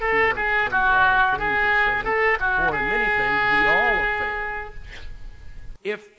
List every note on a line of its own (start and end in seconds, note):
0.00 0.34 A4
0.36 0.69 G#4
0.71 1.38 F#4
1.39 2.04 G#4
2.04 2.37 A4
2.39 2.72 F#4
2.72 4.74 G#4